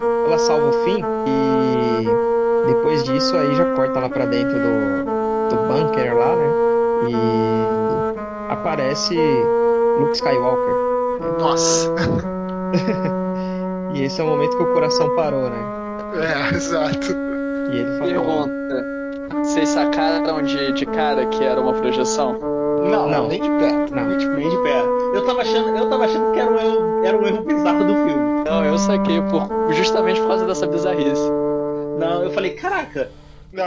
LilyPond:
\new Staff \with { instrumentName = "bassoon" } { \time 4/4 \tempo 4 = 59 ais4 a4 ais4 c'4 | cis'4 a4 ais4 a4 | gis4 ais4 b4 e4 | fis2 b4 gis4 |
cis'2. d'4 | cis'8 a4. d4 d'8 cis'8 | b4 a2 d'4 | g4 a4 d2 | }